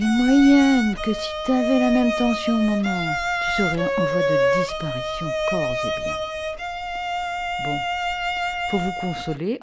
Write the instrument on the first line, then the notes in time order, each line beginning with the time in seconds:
violin
0.00 F#5
0.96 D#5
2.83 F5
3.77 C#5
4.68 D#5
6.58 F5